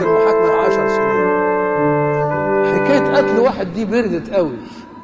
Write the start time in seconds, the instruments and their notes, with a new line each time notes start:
0.00 tuba A3, trombone E4, horn A4, trumpet C5
0.60 tuba G3
1.14 tuba F#3, trombone D4
1.75 tuba D3
2.29 tuba G3, horn G4, trumpet B4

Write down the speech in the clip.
المحاكمة عشر سنين. حكاية قتل واحد دي بردت قوي.